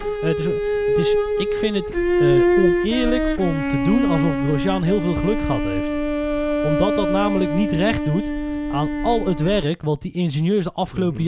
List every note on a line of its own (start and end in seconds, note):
0.00 1.91 G#4
1.92 2.89 F4
2.89 3.38 D#4
3.38 4.84 C#4
4.84 9.66 D4